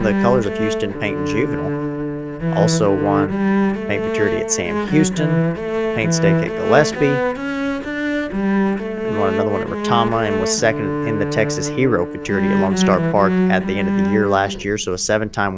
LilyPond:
\new Staff \with { instrumentName = "cello" } { \time 4/4 \tempo 4 = 132 g4 a4 d2~ | d4~ d16 e4 d4 g8.~ | g16 a2 gis8 fis8 e8.~ | e16 a4 e4 a4 b8.~ |
b16 cis'4 d'4 g4 a8.~ | a4~ a16 gis4 a4 d8.~ | d2. g4 | fis8 e8 fis4 g2 | }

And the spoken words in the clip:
the Colors of Houston Paint Juvenile, also won Paint Futurity at Sam Houston, Paint Stake at Gillespie, and won another one at Retama, and was second in the Texas Hero Futurity at Lone Star Park at the end of the year last year. So a seven time